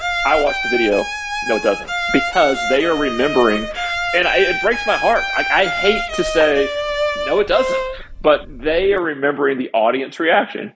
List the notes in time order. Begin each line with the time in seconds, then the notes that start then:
0.00 F5
0.45 G5
0.91 G#5
1.87 F5
2.32 F#5
2.54 F5
2.80 D#5
3.75 F5
4.22 G5
4.71 G#5
5.15 G5
5.62 F5
6.09 D#5
6.54 D5
7.51 C5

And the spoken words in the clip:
I watched the video. No, it doesn't because they are remembering. And I, it breaks my heart. I, I hate to say, No, it doesn't. But they are remembering the audience reaction.